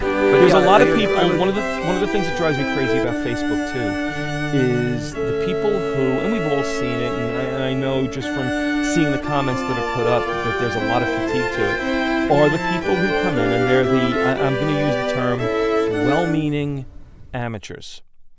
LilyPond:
<<
  \new Staff \with { instrumentName = "violin" } { \time 4/4 \tempo 4 = 117 g'4 d''2 e''8 fis''8 | g''2 fis''2~ | fis''2 e''2~ | e''1 |
fis''2 a''2 | g''2 a''8 g''4. | a''4 g''4 f''4 e''4 | d''2 e''4 fis''4 | }
  \new Staff \with { instrumentName = "viola" } { \time 4/4 d'4 g'4 b'4 c''4 | b'4 a'2.~ | a'1~ | a'1~ |
a'2 d''2~ | d''4 c''2.~ | c''4 b'8 c''8 g'4. a'8 | b'2 a'2 | }
  \new Staff \with { instrumentName = "cello" } { \time 4/4 b4 d'4 g'2~ | g'4 e'4 d'2~ | d'2 cis'2~ | cis'1 |
d'2 f'2~ | f'4 e'4 f'4 e'4 | f'8 e'8 d'2 e'8 f'8 | g'2 e'4 d'4 | }
  \new Staff \with { instrumentName = "tuba" } { \time 4/4 g4 b4 g4 c'8 d'8 | e'8 b8 c'8 a8 d'2 | d2 a2~ | a1 |
d'2~ d'8 c'8 ais8 a8 | ais8 g8 c'8 ais8 a8 ais8 c'4 | f4 g8 a8 b4 c'4 | g4 b4 cis'4 d'4 | }
>>